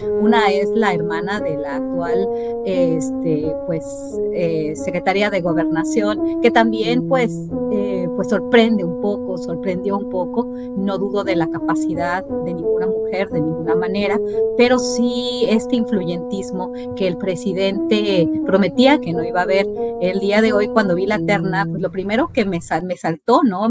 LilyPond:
\new Staff \with { instrumentName = "tuba" } { \time 4/4 \tempo 4 = 88 gis2 cis'8 c'8 ais4 | c'4 cis'4 gis4 cis'4 | dis'4 e'4 e4 b4~ | b1~ |
b8 e'8 dis'8 cis'8 b8 a4 b8 | a8 gis8 a8 b2~ b8~ | b2 e'8 dis'8 cis'8 b8 | ais8 gis8 ais4 b4 e4 | }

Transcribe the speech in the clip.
Una es la hermana de la actual, este, pues, eh, secretaria de gobernación, que también, pues, eh, pues sorprende un poco, sorprendió un poco. No dudo de la capacidad de ninguna mujer, de ninguna manera, pero sí este influyentismo que el presidente prometía que no iba a haber el día de hoy cuando vi la terna, pues lo primero que me, me saltó, ¿no?